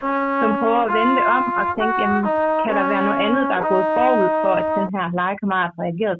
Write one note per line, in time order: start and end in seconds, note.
0.01 0.87 C#4
0.87 1.77 F4
1.79 2.23 F#4
2.23 2.68 D#4
2.70 3.59 C#4
3.62 4.89 D#4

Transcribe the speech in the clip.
som prøver at vende om og tænke, jamen, kan der være noget andet, der er gået forud for, at den her legekammerat reagerede,